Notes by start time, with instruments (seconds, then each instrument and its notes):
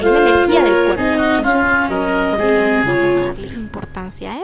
0.00 tuba A3, viola F4, oboe C5, clarinet F5
0.47 tuba A#3, oboe A#4, clarinet C#5
0.96 tuba C4, viola D#4, oboe G#4, clarinet D#5
1.17 oboe F#4
1.42 viola C#4, tuba C#4, oboe F4, clarinet F5
1.88 tuba F#3, oboe A#4, clarinet D#5
2.37 tuba G#3, viola C4, oboe G#4
2.83 tuba C#3, viola F4, clarinet C#5